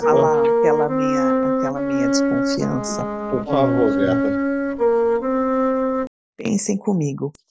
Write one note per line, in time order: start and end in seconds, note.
0.00 0.87 A#3
0.87 1.72 C4
1.72 2.58 C#4
2.58 3.45 G#3
3.46 4.76 C#4
4.77 5.20 A#3
5.20 6.07 C4